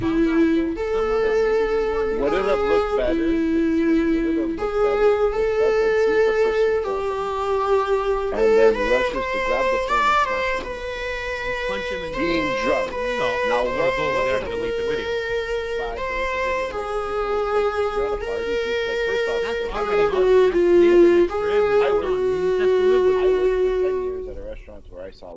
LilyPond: \new Staff \with { instrumentName = "viola" } { \time 4/4 \tempo 4 = 79 e'4 a'2 gis'4 | e'2 gis'4 a'4~ | a'4 g'2 a'8 b'8 | c''4 d''8 c''8 b'2 |
c''4 b'4 c''4 ais'4~ | ais'4 c''4 gis'2 | ais'2 gis'8 fis'8 f'4 | gis'4 fis'2. | }